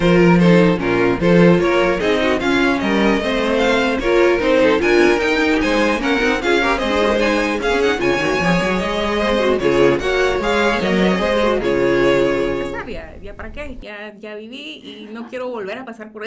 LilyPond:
<<
  \new Staff \with { instrumentName = "violin" } { \time 4/4 \tempo 4 = 150 c''8 ais'8 c''4 ais'4 c''4 | cis''4 dis''4 f''4 dis''4~ | dis''4 f''4 cis''4 c''4 | gis''4 g''4 gis''4 fis''4 |
f''4 dis''4 gis''4 f''8 fis''8 | gis''2 dis''2 | cis''4 fis''4 f''4 dis''4~ | dis''4 cis''2. | }
  \new Staff \with { instrumentName = "violin" } { \time 4/4 ais'4 a'4 f'4 a'4 | ais'4 gis'8 fis'8 f'4 ais'4 | c''2 ais'4. a'8 | ais'2 c''4 ais'4 |
gis'8 ais'8 c''2 gis'4 | cis''2. c''4 | gis'4 cis''2. | c''4 gis'2. | }
  \new Staff \with { instrumentName = "viola" } { \time 4/4 f'4 dis'4 cis'4 f'4~ | f'4 dis'4 cis'2 | c'2 f'4 dis'4 | f'4 dis'2 cis'8 dis'8 |
f'8 g'8 gis'4 dis'4 cis'8 dis'8 | f'8 fis'8 gis'2~ gis'8 fis'8 | f'4 fis'4 gis'4 ais'4 | gis'8 fis'8 f'2. | }
  \new Staff \with { instrumentName = "cello" } { \time 4/4 f2 ais,4 f4 | ais4 c'4 cis'4 g4 | a2 ais4 c'4 | d'4 dis'4 gis4 ais8 c'8 |
cis'4 gis2 cis'4 | cis8 dis8 f8 fis8 gis2 | cis4 ais4 gis4 fis4 | gis4 cis2. | }
>>